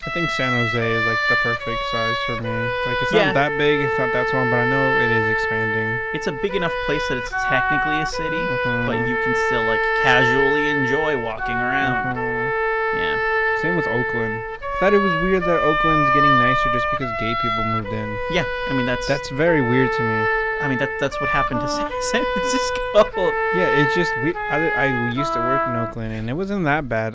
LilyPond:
\new Staff \with { instrumentName = "oboe" } { \time 4/4 \tempo 4 = 74 e''4 d''4 cis''4 b'4 | a'1 | b'4 fis'4 b'4 a'4~ | a'2 fis'4 a'4~ |
a'2 cis''4 d''4~ | d''4 e''4 b'2 | a'2 d''8 d'8 b'4~ | b'8 a'4. gis'4 e'4 | }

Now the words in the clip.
I think San Jose is like the perfect size for me. Like it's Yeah. not that big, it's not that small, but I know it is expanding. It's a big enough place that it's technically a city, Mhm. but you can still like casually enjoy walking around. Mhm. Yeah. Same with Oakland. I thought it was weird that Oakland's getting nicer just because gay people moved in. Yeah, I mean that's That's very weird to me. I mean that that's what happened to San Francisco. Yeah, it's just we. I, I used to work in Oakland, and it wasn't that bad.